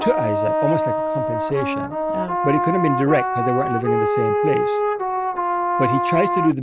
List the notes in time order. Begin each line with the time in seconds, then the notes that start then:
0.00 D#4
1.52 C#4
1.89 D#4
2.27 F4
3.08 F#4
3.83 G#4
4.99 F#4
5.35 F4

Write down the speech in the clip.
to Isaac, almost like a compensation. Oh, But he couldn't have been direct because they weren't living in the same place. But he tries to do the